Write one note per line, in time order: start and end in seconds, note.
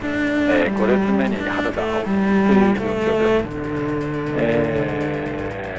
0.01 0.65 D4
0.65 1.34 G3
1.39 1.73 D4
1.75 2.05 A3
2.05 2.74 G3
2.78 3.44 A3
3.44 5.50 D3